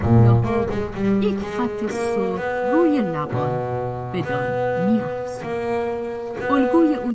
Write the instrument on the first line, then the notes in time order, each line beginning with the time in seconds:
double bass
0.02 A#2
0.44 A#3
0.70 G#3
0.94 G3
1.42 G#3
1.90 A#3
2.36 B3
3.31 B2
4.23 B3
5.42 A#3
6.40 B3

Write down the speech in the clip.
گونه ها و یک خط سرخ روی لبان بدان می افزود. الگوی او